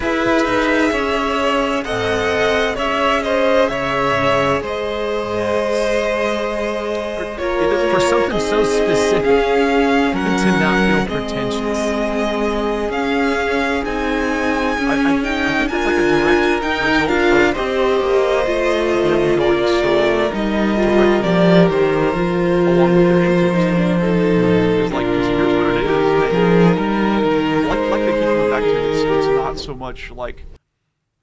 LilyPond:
<<
  \new Staff \with { instrumentName = "violin" } { \time 4/4 \tempo 4 = 65 e''2 fis''4 e''8 dis''8 | e''4 dis''2. | cis''4 dis''4 f''4 fis''4 | dis''2 f''4 gis''4~ |
gis''8 g''8 gis''4 g''8 f''8 dis''4~ | dis''4 d''4 dis''4 d''8 c''8~ | c''2. ais'4~ | ais'2 c''4 ais'4 | }
  \new Staff \with { instrumentName = "violin" } { \time 4/4 b'4 cis''4 dis''4 cis''8 c''8 | cis''4 c''2. | ais'4 gis'2 ais'4 | gis'1~ |
gis'4 ais'2 c''4~ | c''4 ais'2.~ | ais'2 a'4 f'4 | g'8 gis'8 ais'4. gis'4 g'8 | }
  \new Staff \with { instrumentName = "viola" } { \time 4/4 gis'2 a'4 gis'4~ | gis'1 | f'4 dis'4 cis'2 | c'2 cis'4 dis'4 |
cis'8 dis'8 f'4 dis'8 f'8 g'4 | f'2 dis'8 f'8 g'4 | f'4. dis'16 d'16 dis'4 d'4 | dis'1 | }
  \new Staff \with { instrumentName = "cello" } { \time 4/4 e'8 dis'8 cis'4 c'4 cis'4 | cis4 gis2. | ais4 c'4 cis'4 fis4 | gis2 cis'4 c'4 |
cis'4 d'4 dis'8 d'8 c'8 ais8 | a4 ais8 a8 g4 f8 dis8 | f2. ais,4 | dis8 f8 g8 dis8 gis4 dis4 | }
>>